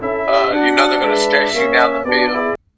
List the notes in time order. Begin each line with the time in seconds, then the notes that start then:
0.00 C#4 E4 A4 E5
0.26 G4
0.50 D4 F#4 F#5
1.01 G#3 B4 E5
1.53 A#3 C#4 C#5
2.03 B3 D4 F#4 D5
2.32 E4 G#4